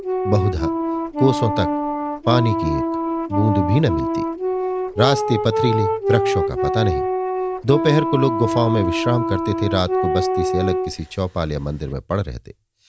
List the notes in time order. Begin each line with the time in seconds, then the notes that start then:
0.00 F#4
0.54 E4
1.10 D4
2.20 E4
3.27 D4
3.81 E4
4.35 F#4
4.92 G#4
5.46 A4
5.99 G4
6.50 F#4
7.63 E4
9.83 F#4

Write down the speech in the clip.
बहुधा कोसों तक पानी की एक बूंद भी न मिलती। रास्ते पथरीले, वृक्षों का पता नहीं। दोपहर को लोग गुफाओं में विश्राम करते थे, रात को बस्ती से अलग किसी चौपाल या मंदिर में पड़ रहते